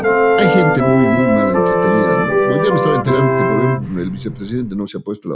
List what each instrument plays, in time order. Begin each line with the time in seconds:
0.00 tuba A3, trombone C4, horn A4, trumpet F5
0.39 tuba B3, trombone D4
0.78 tuba C4, trombone E4, horn G4, trumpet E5
1.12 horn C5
1.52 tuba F3, trombone A4, trumpet D5
2.27 tuba G3, trombone G4, horn B4
2.68 trombone F4
3.03 tuba C3, trombone E4, horn G4, trumpet C5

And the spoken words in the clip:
hay gente muy, muy mal entretenida, ¿no? Hoy día me estaba enterando que, por ejemplo, el vicepresidente no se ha puesto la